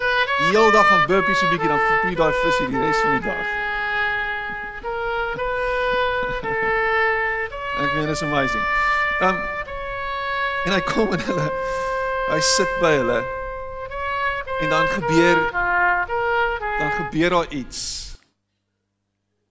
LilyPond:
\new Staff \with { instrumentName = "oboe" } { \time 4/4 \tempo 4 = 112 b'8 cis''8 d''4 cis''4 a'4 | b'4 a'4 gis'2~ | gis'4 ais'4 b'2 | a'2 cis''4 d''4~ |
d''2 cis''2~ | cis''4 c''2.~ | c''2 cis''4 c''4 | ais'4 f'4 ais'4 gis'4 | }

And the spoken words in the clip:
Die hele dag gaan burpie so bietjie dan proe jy daai vis hier die res van die dag. Ek meen is amazing. Um en hy kom en hulle hy sit by hulle en dan gebeur dan gebeur daar iets.